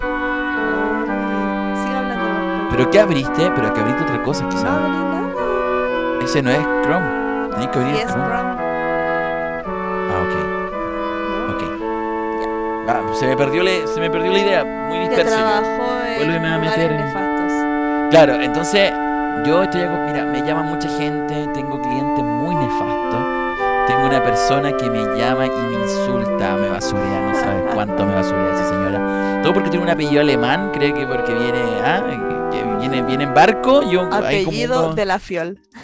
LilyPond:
<<
  \new Staff \with { instrumentName = "flute" } { \time 4/4 \tempo 4 = 56 b'2 cis''4 d''4 | cis''4 d''8 cis''8 b'2 | e''4 d''2 cis''4~ | cis''4 e''2. |
fis''1 | a''2 g''8 f''8 e''4 | d''4 c''4 d''4 b'4 | a'4 b'4 g'4 fis'4 | }
  \new Staff \with { instrumentName = "oboe" } { \time 4/4 fis'4 g'2 fis'8 gis'8 | ais'4 b'4 fis'4 e'8 fis'8 | gis'4 a'4 b'4 a'4~ | a'1~ |
a'1~ | a'4 d''2~ d''8 c''8~ | c''8 b'8 g'4 a'4 g'4 | fis'2~ fis'8 e'4 dis'8 | }
  \new Staff \with { instrumentName = "clarinet" } { \time 4/4 d'2 e'4 d'4 | cis'4 fis'8 e'8 d'8 cis'8 b4~ | b4 fis'4 e'2~ | e'4 cis'2. |
d'1~ | d'4 f'4 g'2~ | g'8 f'8 e'4 d'2~ | d'4 b2. | }
  \new Staff \with { instrumentName = "bassoon" } { \time 4/4 b8 a8 g4 fis8 e8 b,4 | fis4 b,4 b8 a8 gis8 fis8 | e4 fis4 gis4 a4~ | a1 |
d'2 d2 | d'4. c'8 b4 c'4 | g4 c4 fis4 g4 | d4 dis4 e4 b,4 | }
>>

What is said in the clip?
Ay, siga hablando más, perdón. Pero que abriste, pero que abriste otra cosa No quizás. abrí nada. Ese no es Chrome. Tenés que abrir Sí, el es Chrome. Chrome. Ah, ok. No, Ok. ve, Ya. Ah, se me perdió la, se me perdió la idea, muy que disperso yo. trabajó en Vuélveme a meter en- nefastos. Claro, entonces yo estoy, mira, me llama mucha gente, tengo clientes muy nefastos, tengo una persona que me llama y me insulta, me basurea, no sabes cuánto me basurea esa señora. Todo porque tiene un apellido alemán, cree que porque viene, ah, que viene, viene en barco, yo hay como Apellido uno- de la Fiol.